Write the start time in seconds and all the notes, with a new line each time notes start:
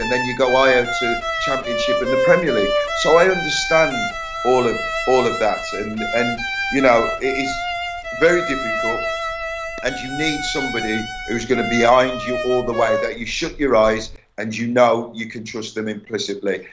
0.00 A5
0.44 G5
0.84 F5
1.21 E5
1.63 D5
2.03 C5
2.47 D5
2.87 E5
3.30 G5
3.90 F5
4.11 E5
5.96 F5
6.37 G5
6.79 E5
7.23 F5
8.03 E5
9.85 F#5
11.53 F5
11.90 D#5
12.72 C#5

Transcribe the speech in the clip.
And then you go IO to Championship and the Premier League. So I understand all of all of that. And, and you know, it is very difficult. And you need somebody who's going to be behind you all the way, that you shut your eyes and you know you can trust them implicitly.